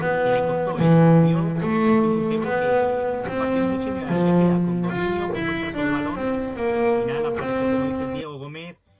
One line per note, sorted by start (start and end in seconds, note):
0.00 0.79 B3
0.79 1.61 E3
1.62 2.44 A3
2.44 3.26 B3
3.27 4.08 C4
4.08 4.89 F3
4.89 5.30 F4
5.34 5.74 E4
5.74 6.15 D4
6.15 6.56 C4
6.56 7.38 A#3
7.39 8.21 C4